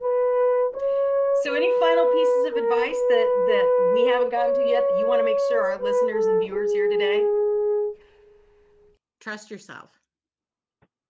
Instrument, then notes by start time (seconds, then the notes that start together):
horn
0.00 B4
0.73 C#5
1.46 B4
2.51 A#4
2.88 B4
4.34 C#5
5.79 B4
6.11 A4
6.51 G#4